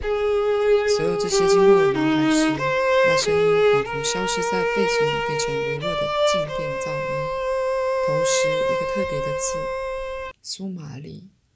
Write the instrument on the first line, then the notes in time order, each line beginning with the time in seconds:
violin
0.02 G#4
1.30 G4
1.94 D#4
2.57 C5
3.24 G#4
3.85 A#4
5.81 D5
6.48 C5